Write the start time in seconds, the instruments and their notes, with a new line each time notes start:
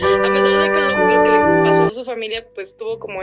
0.00 tuba G3, trombone G4, horn B4, trumpet D5
0.94 tuba F#3, trombone D4, horn A4
1.42 tuba E3, horn G4